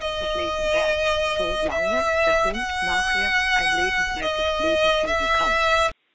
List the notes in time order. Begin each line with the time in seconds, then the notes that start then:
0.00 D#5
1.71 E5
2.54 F#5
4.22 D#5
5.06 E5